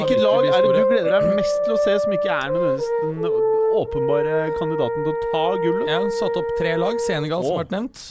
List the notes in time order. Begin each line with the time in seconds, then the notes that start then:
0.00 C5
1.02 D5
2.45 C5
2.77 A#4
3.16 A4
3.84 A#4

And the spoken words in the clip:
hvilket lag er det du gleder deg mest til å se, som ikke er nødvendigvis den åpenbare kandidaten til å ta gullet? Jeg har satt opp tre lag. Senegal, som har vært nevnt.